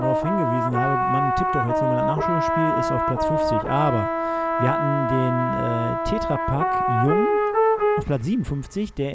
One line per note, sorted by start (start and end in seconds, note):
0.00 0.23 D#4
0.23 0.72 E4
0.73 1.68 F#4
1.68 2.16 D#4
2.18 3.16 E4
3.16 3.64 D#4
3.65 6.57 E4
6.59 7.08 F#4
7.08 7.53 G#4
7.53 7.78 A4
7.78 8.02 G#4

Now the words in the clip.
darauf hingewiesen habe, man tippt doch jetzt nochmal das Nachschulspiel, ist auf Platz 50. Aber wir hatten den äh, Tetrapack Jung auf Platz 57, der